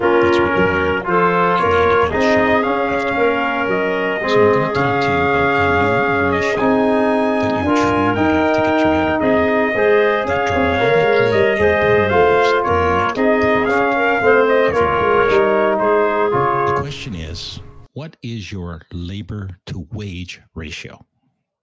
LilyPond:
<<
  \new Staff \with { instrumentName = "trumpet" } { \time 4/4 \tempo 4 = 114 ais'2 c''4 cis''4 | dis''4 f''2 dis''4~ | dis''4 f''2. | dis''8 gis''2. g''8~ |
g''4. dis''2 f''8~ | f''4. dis''4. f''4 | cis''4 dis''4 f''4. dis''8 | cis''2 c''4 cis''4 | }
  \new Staff \with { instrumentName = "clarinet" } { \time 4/4 f'4 ais'4 a'4 ais'4 | gis'2 ais'2 | gis'1~ | gis'2~ gis'8 ais'4.~ |
ais'4. gis'4 c''4 cis''8~ | cis''2 c''2 | ais'4 gis'4. ais'8 c''4 | ais'2 gis'2 | }
  \new Staff \with { instrumentName = "trombone" } { \time 4/4 cis'2 f'2 | dis'4 cis'2. | c'4 cis'2.~ | cis'8 dis'2 f'4 dis'8~ |
dis'2~ dis'8 gis'4.~ | gis'8 ais'4. gis'4 f'4~ | f'4 dis'4 cis'4 c'4 | f'4 dis'2 f'4 | }
  \new Staff \with { instrumentName = "tuba" } { \time 4/4 ais4 fis4 f4 ais4 | c'4 cis'4 ais4 fis4 | gis4 cis2 cis'4~ | cis'8 c'2 d'4 dis'8~ |
dis'4. c'4 gis4 cis'8 | c'8 ais8 gis8 g8 gis4 a4 | ais4 c'4 cis'4 a4 | ais8 gis8 g4 gis4 cis4 | }
>>